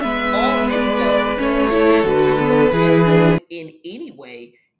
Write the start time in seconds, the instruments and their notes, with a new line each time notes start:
0.00 cello G#3, viola B3, violin B4 E5
0.70 violin D5
1.36 cello A3, viola C#4, violin C#5
1.71 viola E4, violin A4
2.03 cello D3, viola F#4, violin B4
2.39 viola B3
2.71 cello E3, viola E4, violin G#4
3.05 viola D4